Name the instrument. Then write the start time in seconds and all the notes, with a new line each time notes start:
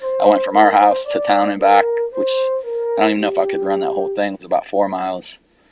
horn
0.00 C5
0.52 A#4
0.79 C5
1.05 D5
1.59 A#4
2.12 C5
2.64 A#4
3.18 G4